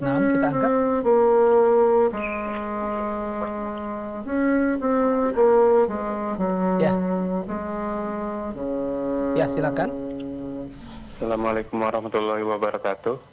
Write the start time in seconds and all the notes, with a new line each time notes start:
0.00 C#4
0.51 C4
1.03 A#3
2.11 G#3
4.25 C#4
4.80 C4
5.35 A#3
5.87 G#3
6.37 F#3
7.47 G#3
8.54 C#3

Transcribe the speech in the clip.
Nah, kita angkat. Ya. Ya, silakan. Assalamualaikum warahmatullahi wabarakatuh.